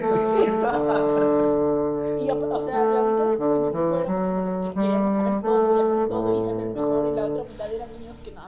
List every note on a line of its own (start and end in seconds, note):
0.00 0.67 A3
0.69 2.71 D3
2.71 3.38 A3
3.38 3.71 D3
3.72 4.05 E3
4.06 4.73 F#3
4.74 5.41 G3
5.41 6.08 A3
6.08 6.74 A2
6.74 7.41 D3